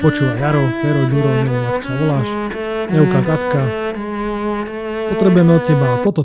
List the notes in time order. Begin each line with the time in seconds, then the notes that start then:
0.00 D4
0.40 E4
1.11 A3
1.46 B3
1.82 C#4
2.14 G#3
2.53 A3
2.88 F#3
3.24 B3
3.59 A3
3.94 G#3
4.66 A3
5.38 B3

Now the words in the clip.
počúvaj, Jaro, Fero, Ďuro, neviem ako sa voláš, Euka, Katka, potrebujeme od teba toto,